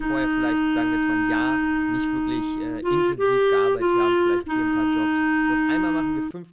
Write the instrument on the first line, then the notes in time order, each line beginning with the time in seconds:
clarinet
0.00 D#4
2.82 F4
3.17 G4
3.78 F4
4.46 D#4